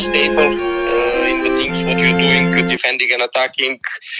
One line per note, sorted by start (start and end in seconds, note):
0.00 0.57 G#3
0.00 1.11 F4
0.00 0.56 C5
0.00 0.55 G#5
0.55 1.12 A#3
0.55 1.11 C#5
0.55 1.66 G5
1.11 1.67 C4
1.11 1.67 E4
1.11 1.39 C5
1.39 1.67 G4
1.67 2.77 F3
1.67 2.77 C4
1.67 2.77 A4
1.67 2.77 F5